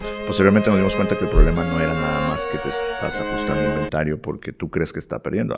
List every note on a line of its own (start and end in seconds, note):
0.00 1.55 G#3
0.00 2.33 G#4
0.00 1.55 C5
0.00 1.55 D#5
1.55 1.95 C#4
1.55 3.11 C#5
1.55 2.33 F5
1.95 2.34 C4
2.34 3.12 A#3
2.34 3.12 A#4
2.34 3.89 F#5
3.12 3.89 G#3
3.12 3.89 D#4
3.12 3.89 C5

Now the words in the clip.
Posteriormente nos dimos cuenta que el problema no era nada más que te estás ajustando inventario porque tú crees que está perdiendo.